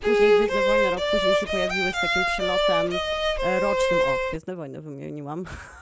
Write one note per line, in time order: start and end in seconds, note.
0.02 0.48 G#4
0.48 0.96 C5
0.97 1.45 D5
1.46 1.69 D#5
1.69 1.93 G5
1.93 2.39 F5
2.39 2.87 D5
2.90 3.37 D#5
3.37 4.34 C5